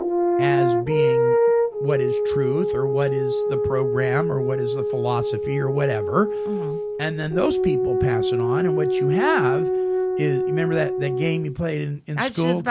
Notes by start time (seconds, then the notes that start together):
0.00 F4
0.86 A#4
1.71 G#4
7.30 F#4